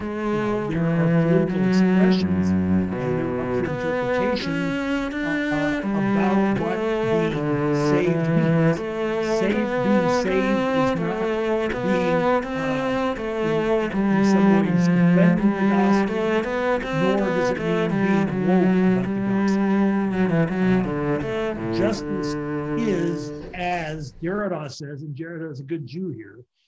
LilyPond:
\new Staff \with { instrumentName = "cello" } { \time 4/4 \tempo 4 = 82 gis4 e4 fis4 fis,4 | b,4 b4 cis'4 d'4 | g4 a4 d4 e4 | a4 b4 c'4 a4 |
b4 c'4 a4 g4 | f4 g4 a8 b8 c'8 b8 | a8 g8 fis4 g4. fis16 e16 | fis8 d8 a8 a,8 d2 | }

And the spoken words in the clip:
Yeah. You know, there are political expressions, and they're up for interpretation uh, about what being saved means. Save, being saved is not being uh, in in some ways defending the gospel, nor does it mean being woke about the gospel. Mm-hmm. Um, you know, justice is, as Derrida says, and Derrida is a good Jew here,